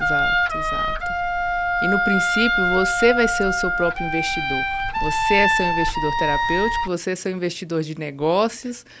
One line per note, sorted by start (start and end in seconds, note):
0.00 0.49 F5
0.50 0.99 D#5
1.00 3.95 F5
3.95 4.93 G5
4.93 5.91 A5
5.94 6.88 A#5